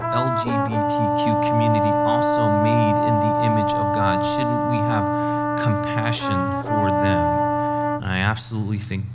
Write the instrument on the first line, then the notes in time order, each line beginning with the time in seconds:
trombone
0.00 E4
0.47 C#4
0.71 D4
6.19 C#4
6.65 D4